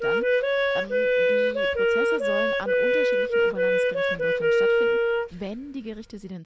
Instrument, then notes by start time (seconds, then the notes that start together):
clarinet
0.00 A#4
0.22 B4
0.42 C#5
0.89 B4
1.55 C#5
1.75 A#4
2.20 C#5
2.65 B4
3.29 A#4
3.55 B4
3.94 C#5
4.19 B4
4.40 A#4